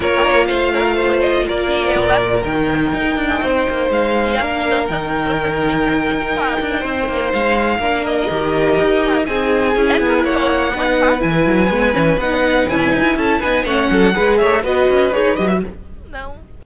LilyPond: <<
  \new Staff \with { instrumentName = "violin" } { \time 4/4 \tempo 4 = 123 cis''4 f''4. dis''8 d''4~ | d''4 g''2. | f''2 g''2~ | g''2. f''4~ |
f''8 dis''2~ dis''8 gis''4~ | gis''4 fis''2 gis''4~ | gis''4 fis''4 gis''4 a''8 gis''8 | fis''4. e''8 dis''4 cis''8 dis''16 e''16 | }
  \new Staff \with { instrumentName = "violin" } { \time 4/4 ais'4 c''8 ais'8 c''4 ais'4~ | ais'2. c''4~ | c''4 ais'2.~ | ais'2 c''2 |
ais'2. gis'4~ | gis'4 cis''4 b'2~ | b'2. a'8 b'8 | cis''8 a'8 b'8 cis''8 b'2 | }
  \new Staff \with { instrumentName = "viola" } { \time 4/4 f'1~ | f'4 dis'2.~ | dis'4 d'4 dis'2~ | dis'1 |
d'4 g'2 dis'4 | e'2 dis'4 e'4 | b8 cis'8 dis'4 e'4. dis'8 | cis'4 gis'4 fis'4 gis'8 g'16 fis'16 | }
  \new Staff \with { instrumentName = "cello" } { \time 4/4 ais4 a2 ais4 | ais,4 dis4 dis'8 d'8 c'8 ais8 | gis4 ais4 dis2~ | dis4 dis'8 d'8 c'8 ais8 gis4 |
ais4 dis4 dis'4 c'4 | cis'8 b8 ais4 b4 e8 fis8 | gis8 e8 b4 e'8 dis'8 cis'8 b8 | a8 fis8 gis8 a8 b8 cis'8 dis'8 fis8 | }
>>